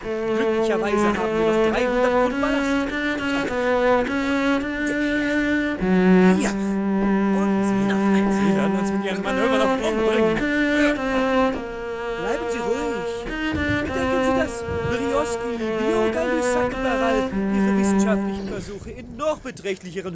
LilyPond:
\new Staff \with { instrumentName = "cello" } { \time 4/4 \tempo 4 = 104 a4. gis8 a4 b4 | cis'4 d'8 cis'8 b4 cis'4 | d'2 fis4 g4~ | g1 |
c'4 a4 d'4 c'4 | ais2. dis'8 d'8 | c'4 ais2 a4 | b4 c'4 g2 | }